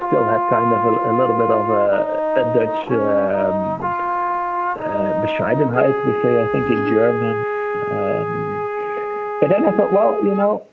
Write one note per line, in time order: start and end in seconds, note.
0.00 1.90 F4
1.90 2.86 D#4
2.88 3.32 C#4
3.32 3.79 D#4
3.81 4.77 F4
4.77 5.72 D#4
5.74 10.48 G#4